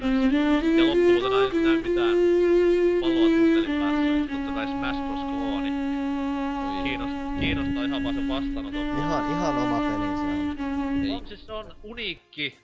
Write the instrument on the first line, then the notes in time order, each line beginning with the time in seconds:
viola
0.00 C4
0.30 D4
0.61 E4
0.91 F4
1.20 G4
1.51 E4
1.85 F4
3.04 E4
3.66 D4
4.28 C#4
8.72 D4
10.56 C#4